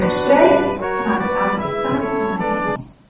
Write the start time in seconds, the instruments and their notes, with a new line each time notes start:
0.00 tuba B3, trombone D4, saxophone F#4, oboe B4
0.40 tuba G3, saxophone B4
0.78 tuba F#3, trombone F#4, saxophone A#4, oboe C#5
1.19 tuba B3, saxophone B4, oboe D5
1.57 tuba G#3, trombone E4, oboe E5
1.98 tuba A3, saxophone A4, oboe C#5
2.39 tuba B3, trombone D4, oboe D5
2.62 saxophone G#4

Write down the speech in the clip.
spreekt vanuit de autoriteit van de hemel.